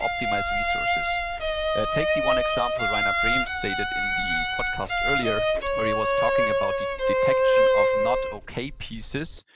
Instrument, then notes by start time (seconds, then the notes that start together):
violin
0.00 F5
1.40 D#5
2.78 F5
3.46 F#5
4.89 F5
5.23 D#5
5.61 C#5
6.98 C5